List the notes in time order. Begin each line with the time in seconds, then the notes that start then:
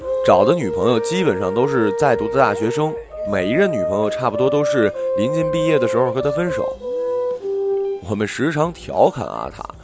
0.00 C5
0.60 A#4
3.10 D#5
4.32 D5
4.93 C5
6.17 D5
6.45 C5
6.80 B4
7.40 G4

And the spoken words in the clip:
找的女朋友基本上都是在读的大学生，每一任女朋友差不多都是临近毕业的时候和他分手。我们时常调侃阿塔，